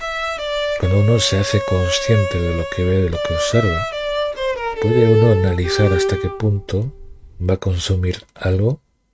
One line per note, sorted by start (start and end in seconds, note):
0.00 0.38 E5
0.38 0.80 D5
0.82 3.11 C#5
3.12 3.52 D5
3.52 3.92 E5
3.92 4.33 D5
4.36 4.56 C5
4.56 4.76 A#4
4.76 5.59 A4
5.63 6.46 G4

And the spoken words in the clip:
Cuando uno se hace consciente de lo que ve, de lo que observa, puede uno analizar hasta qué punto va a consumir algo